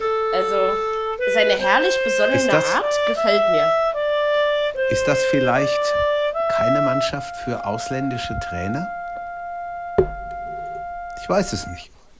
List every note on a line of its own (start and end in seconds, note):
0.00 1.18 A4
1.18 1.58 B4
1.59 2.78 C5
2.80 3.15 D5
3.15 3.94 E5
3.94 4.73 D5
4.74 5.53 C5
5.54 6.33 D5
6.33 7.11 E5
7.11 11.84 F5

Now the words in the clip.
Also, seine herrlich besonnene das, Art gefällt mir. Ist das vielleicht keine Mannschaft für ausländische Trainer? Ich weiß es nicht.